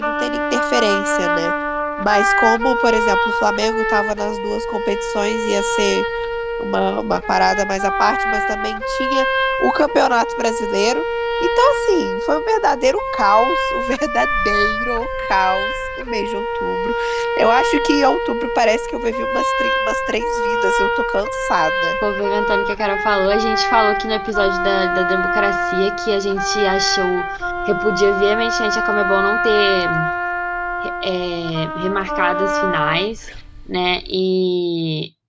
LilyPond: \new Staff \with { instrumentName = "oboe" } { \time 4/4 \tempo 4 = 58 d'2 g'8 ais'4 a'8 | ais'2. gis'8 g'8~ | g'8 c''4 ais'2~ ais'8~ | ais'8 c''4 d''4 c''4 ais'8~ |
ais'2~ ais'8 c''4 ais'8~ | ais'8 c''4 ais'8 gis'8 g'4 f'8~ | f'4. g'4 f'4.~ | f'2~ f'8 dis'8 d'4 | }